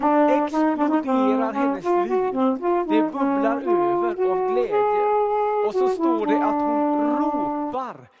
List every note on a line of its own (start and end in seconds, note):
0.00 0.50 D4
0.51 0.76 D#4
0.76 0.88 D4
0.88 1.01 D#4
1.04 1.51 C4
1.51 1.77 C#4
1.81 2.06 F4
2.06 2.32 F#4
2.32 2.58 C4
2.59 2.85 F4
2.85 3.11 D#4
3.11 3.62 C#4
3.62 4.14 F4
4.14 4.65 F#4
4.67 5.70 G#4
5.70 5.96 F#4
5.96 6.20 E4
6.20 7.74 D4